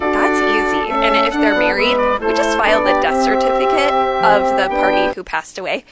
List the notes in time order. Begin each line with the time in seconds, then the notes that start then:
0.00 D4 F#4 A4 D5
0.88 A3 C#4 E5
1.30 D4 F#5
1.53 B3
1.74 G#3 B3 B4 E5
1.97 D5
2.18 A3 E4 A4 C5
2.62 B3 D4 D5
2.84 G4
3.06 C4 E5
4.69 B3 D4 G5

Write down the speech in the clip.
That's easy. And if they're married, we just file the death certificate hmm. of the party who passed away.